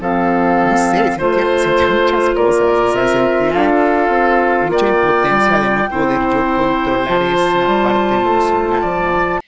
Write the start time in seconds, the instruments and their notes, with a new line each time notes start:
0.00 bassoon F3, clarinet C4, oboe A4, flute F5
1.17 bassoon A3, clarinet F4, oboe C5, flute C5
2.35 bassoon A#3, oboe A#4, flute D5
2.94 bassoon C4, flute E5
3.53 bassoon D4, oboe A4, flute F5
4.08 bassoon C4
4.69 bassoon A#3, oboe D5, flute G5
5.29 bassoon G3
5.90 bassoon C4, clarinet E4, oboe C5
7.06 bassoon F3, clarinet F4, flute A5
7.66 bassoon G3
8.23 bassoon A3
8.81 bassoon F3, oboe D5